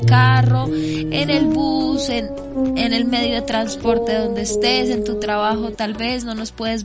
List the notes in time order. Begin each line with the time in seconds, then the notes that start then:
0.00 A#2
0.62 D#3
1.29 D#4
1.91 C#4
2.54 C4
3.18 C#4
3.84 A#3
4.47 G#3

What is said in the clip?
carro, en el bus, en en el medio de transporte donde estés, en tu trabajo tal vez, no nos puedes